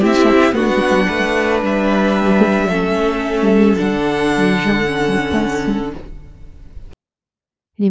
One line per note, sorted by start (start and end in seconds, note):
0.00 0.52 C4
0.00 0.55 E4
0.00 0.54 G4
0.00 0.54 E5
0.52 1.05 B3
0.52 2.69 D4
0.52 1.06 F#4
0.52 1.61 F#5
1.06 1.62 A3
1.06 2.67 B4
1.62 2.68 G3
1.62 3.78 E5
2.68 3.75 A3
2.68 3.76 C#4
2.68 5.92 A4
3.76 5.93 D3
3.76 4.83 D4
3.76 5.93 F#5
4.86 5.93 C#4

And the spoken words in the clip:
dit chaque chose est en vie. Les coquillages, les maisons, les gens, les poissons, les